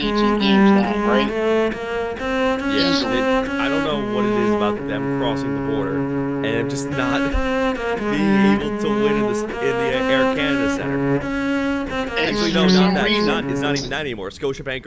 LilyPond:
\new Staff \with { instrumentName = "cello" } { \time 4/4 \tempo 4 = 139 gis4 g4 gis4 a4 | ais4 c'4 cis'4 c'4 | cis'4 gis2 cis4~ | cis1 |
cis'4 c'4 ais8 gis8 g4 | gis2 ais4 c'4 | cis'4 cis4 cis'4. c'8 | ais8 gis8 fis4 gis4 cis4 | }